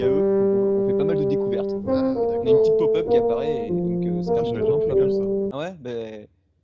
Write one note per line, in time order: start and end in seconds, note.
0.00 1.81 G3
1.86 2.15 C4
2.15 2.44 A#3
2.44 3.05 A3
3.07 3.68 A#3
3.68 4.27 F3
4.27 4.57 A#3
4.59 4.90 A3
4.91 5.51 G3